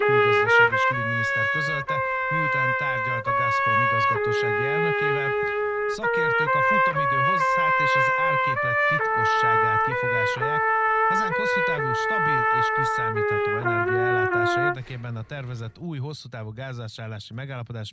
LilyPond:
\new Staff \with { instrumentName = "trumpet" } { \time 4/4 \tempo 4 = 130 gis'4 ais'8 c''8 cis''2 | c''2. cis''4~ | cis''4 gis'2.~ | gis'4 ais'4 c''4 cis''4 |
c''2~ c''8 d''4 a'8~ | a'4. b'4 a'4.~ | a'8 b'4 a'2~ a'8~ | a'8 gis'4 f'8 fis'4 f'4 | }